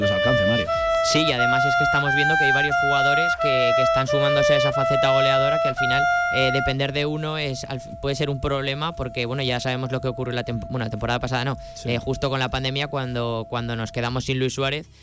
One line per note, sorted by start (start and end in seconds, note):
0.00 0.66 D5
0.66 1.33 E5
1.37 2.04 F5
2.04 2.69 G5
2.69 3.37 F5
3.38 4.05 E5
4.07 4.72 D5
4.72 5.73 E5
5.75 6.73 F5
6.73 14.12 E5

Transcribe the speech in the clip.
los alcance, Mario. Sí, y además es que estamos viendo que hay varios jugadores que, están sumándose a esa faceta goleadora que al final eh, depender de uno es puede ser un problema porque bueno ya sabemos lo que ocurrió la, bueno, temporada pasada no eh, justo con la pandemia cuando cuando nos quedamos sin Luis Suárez